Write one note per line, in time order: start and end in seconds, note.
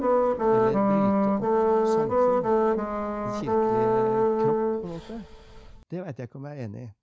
0.00 0.34 B3
0.38 0.72 A3
0.72 1.40 G3
1.40 2.08 A3
2.08 2.42 B3
2.42 2.75 A3
2.75 3.43 G#3
3.45 4.81 A3